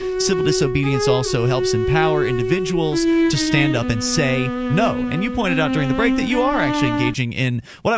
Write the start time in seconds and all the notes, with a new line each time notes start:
0.00 F#4
0.82 G#4
1.24 F#4
2.92 E4
3.33 D#4
3.80 B3
5.45 C4
6.30 D4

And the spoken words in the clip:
Civil disobedience also helps empower individuals to stand up and say no. And you pointed out during the break that you are actually engaging in what I